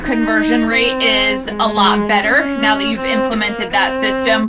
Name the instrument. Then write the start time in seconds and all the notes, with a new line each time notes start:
cello
0.03 D#4
0.69 C4
1.48 G#3
2.23 C#4
2.96 C4
3.35 A#3
3.71 C4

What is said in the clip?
conversion rate is a lot better now that you've implemented that system